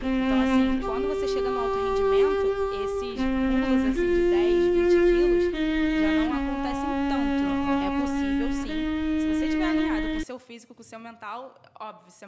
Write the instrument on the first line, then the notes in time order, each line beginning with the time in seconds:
viola
0.02 C4
0.81 G4
3.16 C4
3.95 F4
5.53 D#4
6.30 C#4
8.68 D#4